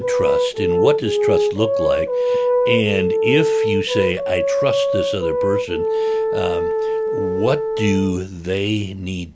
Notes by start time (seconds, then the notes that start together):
0.00 B4
0.54 A4
1.02 G#4
1.56 C#5
2.06 B4
2.84 A4
3.87 B4
4.15 C#5
5.19 B4
5.68 A4